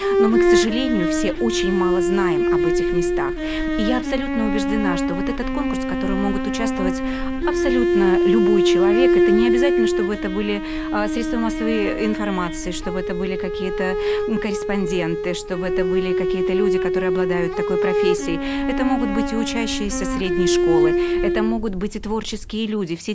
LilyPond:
\new Staff \with { instrumentName = "viola" } { \time 4/4 \tempo 4 = 89 g'8 f'8 dis'4 f'2~ | f'4 dis'4 cis'2 | c'2. f'4~ | f'2. dis'4~ |
dis'2. gis'4~ | gis'2. fis'4~ | fis'2 gis'4 cis'4~ | cis'4. c'8 f'2 | }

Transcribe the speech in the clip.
но мы, к сожалению, все очень мало знаем об этих местах. И я абсолютно убеждена, что вот этот конкурс, в котором могут участвовать абсолютно любой человек, это не обязательно, чтобы это были э, средства массовой информации, чтобы это были какие-то корреспонденты, чтобы это были какие-то люди, которые обладают такой профессией. Это могут быть и учащиеся средней школы, это могут быть и творческие творческие люди, все